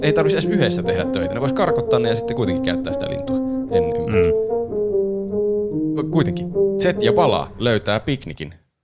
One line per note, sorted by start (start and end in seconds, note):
0.00 0.20 G#3
0.20 0.40 G3
0.42 0.83 F3
0.84 1.02 A#3
1.02 1.20 C4
1.20 1.41 C#4
1.41 1.61 C4
1.65 1.85 A#3
1.85 2.03 A3
2.03 2.44 A#3
2.44 2.85 C4
2.87 3.26 C#4
3.26 3.67 C4
3.70 4.11 A#3
4.11 4.48 A3
4.48 4.69 A#3
4.70 4.90 G#3
4.90 5.30 G3
5.30 5.71 G#3
5.71 6.11 D#3
6.11 6.51 F3
6.53 6.94 G3
6.95 7.36 G#3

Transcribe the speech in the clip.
Ei tarvitsisi edes yhdessä tehdä töitä. Ne vois karkottaa ne ja sitten kuitenkin käyttää sitä lintua. En ymmärrä. Mm. Kuitenkin. Zet ja Bala löytää piknikin